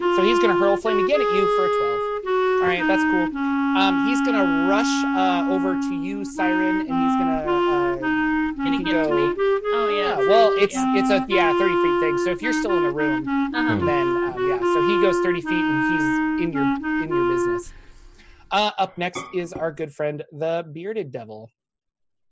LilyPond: \new Staff \with { instrumentName = "clarinet" } { \time 4/4 \tempo 4 = 109 f'4. fis'8 gis'2 | fis'4 dis'4 cis'2~ | cis'2.~ cis'8 dis'8~ | dis'8 c'4 f'4 dis'4 cis'8 |
dis'8 f'8 g'8 gis'4 g'4 c'8~ | c'8 f'2 dis'8 f'8 dis'8 | cis'8 dis'8 f'4 fis'8 f'4. | dis'2 cis'8 dis'8 f'4 | }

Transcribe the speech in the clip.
So he's going to hurl flame again at you for a 12. All right, that's cool. Um, he's going to rush uh, over to you, Siren, and he's going to. Uh, Can he can get go, to me? Oh yeah. it's well, feet, it's it's a yeah 30 feet thing. So if you're still in the room, uh-huh. Hmm. then um, yeah so he goes 30 feet and he's in your in your business uh, up next is our good friend the bearded devil